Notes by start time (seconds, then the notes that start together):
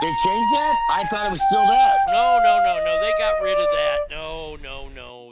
0.00 A#5
1.00 G#5
1.38 G5
2.06 F5
2.73 D#5
3.40 D5